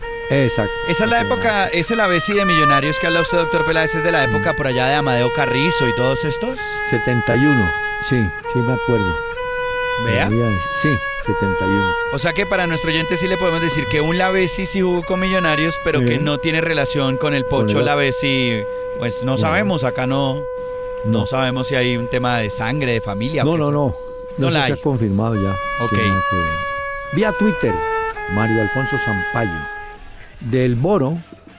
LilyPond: \new Staff \with { instrumentName = "oboe" } { \time 4/4 \tempo 4 = 64 ais'2 dis''8 d''8 c''8 ais'8 | a'4 ais'2 gis'4~ | gis'4 ais'4 b'4 cis''4 | ais'4 b'2. |
cis''4 b'2.~ | b'1~ | b'2. cis''4~ | cis''4 b'8 a'8 gis'2 | }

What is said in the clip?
Exacto. Esa es la época, ¿es el Bessi de Millonarios que habla usted, doctor Peláez? ¿Es de la época mm. por allá de Amadeo Carrizo y todos estos? 71, sí, sí me acuerdo. ¿Vea? Sí, 71. O sea que para nuestro oyente sí le podemos decir que un Lavesi sí jugó con Millonarios, pero que no tiene relación con el Pocho Lavesi. Pues no sabemos, acá no, no, sabemos si hay un tema de sangre, de familia. No, no, no. No, se ha confirmado ya. Ok. Nada que ver. Vía Twitter, Mario Alfonso Zampayo. Del Boro